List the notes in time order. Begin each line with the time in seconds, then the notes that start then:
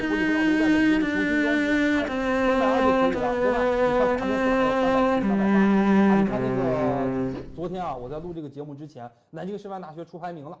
0.00 D#4
1.00 D4
2.07 C4
3.13 B3
4.19 C4
5.22 G3
6.28 C3